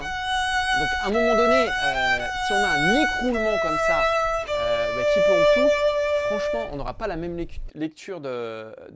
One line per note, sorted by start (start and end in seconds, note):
0.00 1.11 F#5
1.13 1.66 E5
1.66 1.93 F#5
1.93 2.19 G5
2.19 3.30 F#5
3.33 4.44 E5
4.47 6.69 D5